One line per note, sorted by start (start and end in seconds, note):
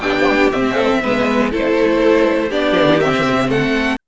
0.00 0.51 B3
0.00 0.52 D4
0.00 0.74 G4
0.00 0.50 G5
0.51 1.01 C4
0.51 1.03 C4
0.51 1.50 E5
0.74 0.98 A4
1.01 1.52 G#3
1.01 1.51 B3
1.01 1.51 B4
1.51 2.51 A3
1.51 2.50 E4
1.51 2.49 A4
1.51 2.51 C5
2.49 3.00 B3
2.49 3.00 D4
2.49 3.48 G4
2.49 3.00 D5
3.00 3.47 C4
3.00 3.97 C4
3.00 3.49 E5
3.47 3.97 A3
3.47 3.97 A4
3.47 3.97 F#5